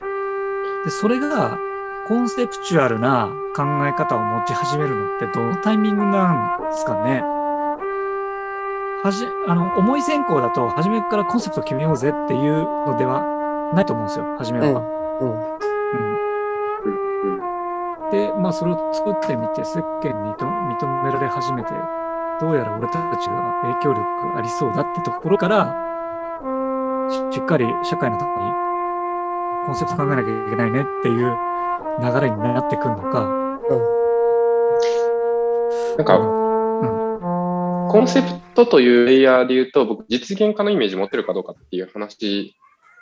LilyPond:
\new Staff \with { instrumentName = "trombone" } { \time 4/4 \tempo 4 = 50 g'2. f'4 | g'4 f'8 dis'8 d'8 g'4. | f'4. dis'8 d'2 | dis'4 gis'4 g'8 f'8 dis'4~ |
dis'4 f'4 e'4 f'4~ | f'4 e'4 c'4 f'4~ | f'4 g'4 f'8 dis'8 d'8 c'8 | ais2 a4 f4 | }